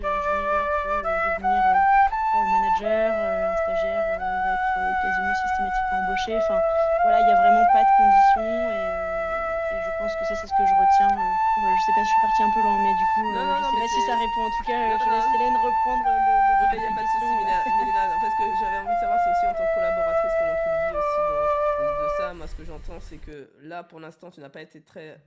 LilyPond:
\new Staff \with { instrumentName = "flute" } { \time 4/4 \tempo 4 = 86 d''4. e''8 fis''8 g''8 a''4 | e''2 fis''2~ | fis''4 e''4 f''4 g''4 | e''2. g''4 |
a''2. ais''4~ | ais''4 a''2 g''4 | a''2. f''4 | e''2 d''2 | }